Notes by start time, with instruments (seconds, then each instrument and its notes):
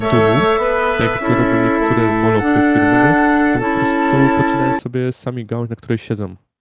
0.00 bassoon A3, clarinet A4, oboe C#5, flute E5
0.57 bassoon B3, oboe B4
1.20 bassoon C#4, clarinet E4, oboe A4
1.79 bassoon A3
2.38 bassoon D4, clarinet D4, flute F#5
3.59 bassoon C#4, clarinet E4, flute A5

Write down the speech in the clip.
tytułu, jak to robią niektóre molochy firmy, to po prostu pocinają sobie sami gałąź, na której siedzą.